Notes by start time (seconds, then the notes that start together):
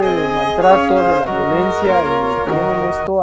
0.00 C4 G#4 D#5 G#5
0.61 C#4 C#5 F5
0.96 C5
1.25 F#3 F#4 A#4 D#5
1.55 G#3
1.87 A#3 F4 C#5
2.47 D#3 F#4 D#5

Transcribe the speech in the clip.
del maltrato, de la violencia y vienen esto